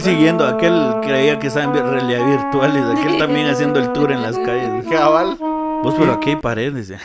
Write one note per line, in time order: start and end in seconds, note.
0.00 1.61 A3
1.61 2.14 B3
2.14 3.21 C#4
3.23 4.29 B3
4.29 4.82 F#4
4.82 5.35 E4
5.36 6.41 D#4